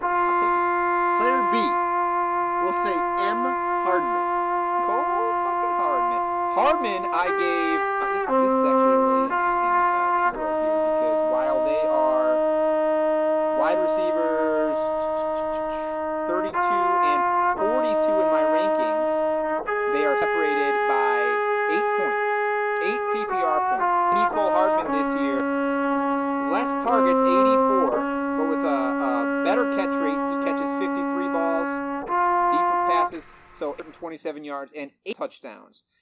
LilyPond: \new Staff \with { instrumentName = "trombone" } { \time 4/4 \tempo 4 = 58 f'1~ | f'2. g'4 | c'4 f'4 dis'2~ | dis'1 |
f'4 dis'2 gis'4~ | gis'2~ gis'8 fis'8 f'8 dis'8 | cis'2 c'4 cis'4~ | cis'2. f'4 | }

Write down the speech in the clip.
I'll take it. Player B, we'll say M. Hardman. Cole fucking Hardman. Hardman, I gave. Uh, this this is actually a really interesting uh, duo here because while they are wide receivers, thirty-two and forty-two in my rankings, they are separated by eight points, eight PPR points. Mecole Hardman this year, less targets, eighty-four, but with a, a better catch rate, he catches fifty-three balls deeper passes, so 127 yards and eight touchdowns.